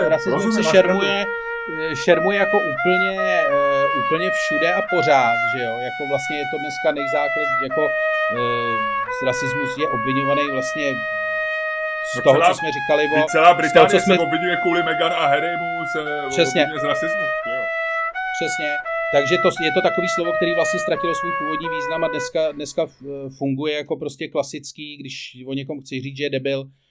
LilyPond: \new Staff \with { instrumentName = "trumpet" } { \time 4/4 \tempo 4 = 86 ais'2. dis''4 | f''8 dis''8 cis''4 dis''4 f''4 | fis''2 e''4 dis''4 | cis''4 b'4 cis''4 dis''4~ |
dis''2 gis''4 f''4~ | f''2. fis''4 | dis''4 e''4 fis''4 e''4 | fis''8 e''8 dis''4 cis''4 b'4 | }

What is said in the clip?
rasismus rozumím, se šermuje, eh, šermuje jako úplně, uh, úplně všude a pořád, že jo, jako vlastně je to dneska nejzáklad, jako uh, rasismus je obvinovaný vlastně z no toho, celá, co jsme říkali o... Celá Británie toho, co jsme... se obvinuje kvůli Meghan a Harrymu se Přesně. z rasismu, že jo. Přesně. Takže to, je to takový slovo, který vlastně ztratilo svůj původní význam a dneska, dneska funguje jako prostě klasický, když o někom chci říct, že je debil